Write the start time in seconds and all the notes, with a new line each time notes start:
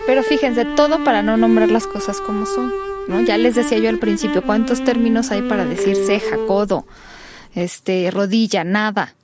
0.00 A4
0.47 D4
1.34 F4
1.79 G4
3.10 F4
3.30 E4
3.53 D4
3.74 E4
3.88 F4
4.03 E4
4.20 D4
4.41 C4
5.31 B3
5.75 G3
6.19 A3